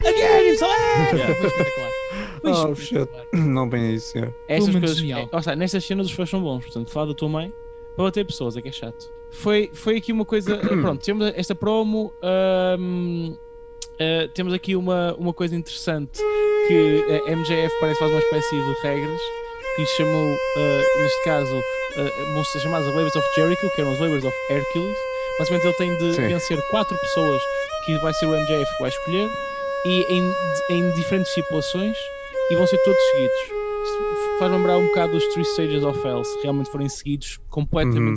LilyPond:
\new Staff \with { instrumentName = "violin" } { \time 4/4 \tempo 4 = 52 a'8 ais'8 c''4 ais'2~ | ais'1~ | ais'1~ | ais'2 gis'4 ais'4~ |
ais'4 c''2 cis''4~ | cis''4 c''2 cis''4 | dis''4 cis''2. | c''4 gis'2. | }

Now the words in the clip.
again, e o pessoal, ah! Yeah. foi espetacular. Foi Oh, shit. espetacular. Não bem isso. yeah. Estas menos coisas, genial. é, lá está, nestas cenas os fãs são bons, portanto, falar da tua mãe para bater pessoas, é que é chato. Foi, foi aqui uma coisa, pronto, temos esta promo, ahm, eh, temos aqui uma, uma coisa interessante que a MJF parece que faz uma espécie de regras que lhe chamou, eh, neste caso, eh, vão ser chamadas as Labors of Jericho, que eram as Labors of Hercules. Basicamente, ele tem de Sim. vencer quatro pessoas que vai ser o MJF que vai escolher e em, em diferentes situações e vão ser todos seguidos. Isto faz lembrar um bocado os Three Stages of Hell, se realmente forem seguidos, completamente Uhum.